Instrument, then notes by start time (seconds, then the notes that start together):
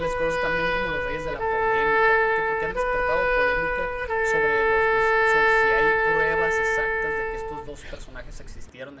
oboe
0.00 B4
1.39 A4
2.75 B4
4.08 A4